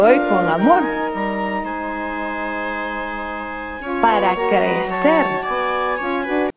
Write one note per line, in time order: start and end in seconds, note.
0.00 0.55 D4
0.00 0.55 F4
0.00 1.64 A#4
0.00 0.54 F5
0.55 3.79 D#4
0.55 1.10 D#4
0.55 0.82 G5
0.82 1.09 G#5
1.14 1.63 G3
1.14 1.65 A#5
1.63 3.79 G#3
1.63 3.80 C5
1.63 4.35 G#5
3.80 4.07 C#4
3.80 4.34 F4
3.80 4.61 C#5
4.08 4.34 B3
4.34 4.61 A#3
4.34 5.97 F#4
4.34 4.90 A#5
4.61 4.85 G#3
4.61 4.88 B4
4.85 5.39 F#3
4.85 5.42 C#5
4.85 5.44 A5
5.42 6.00 B3
5.42 5.96 D5
5.42 6.50 G#5
5.97 6.27 C#4
5.97 6.25 F4
5.97 6.23 C#5
6.23 6.50 D4
6.23 6.50 F#4
6.23 6.50 B4